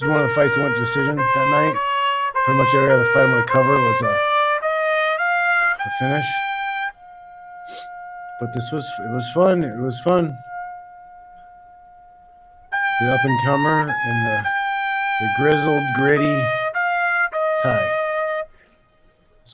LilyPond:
\new Staff \with { instrumentName = "trumpet" } { \time 4/4 \tempo 4 = 104 ais'2 c''4 cis''4 | c''4 ais'4 c''4 d''4 | dis''4 f''4 g''2 | f''1~ |
f''1~ | f''2 g''4 ais''4 | gis''4 g''2. | dis''4 f''4 dis''2 | }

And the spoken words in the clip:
is one of the fights that went to decision that night, pretty much every other fight I'm going to cover was a, a finish but this was it was fun. It was fun. The up and comer and the the grizzled, gritty Thai. It's